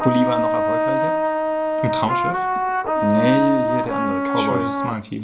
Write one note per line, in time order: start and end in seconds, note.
0.00 2.08 D#4
2.08 2.33 F4
2.33 2.85 F#4
2.86 3.88 D#4
3.88 4.92 C#4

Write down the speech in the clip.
Bulli noch erfolgreicher? Im Traumschiff. Nee, hier der andere, Cowboy. Das mein Team.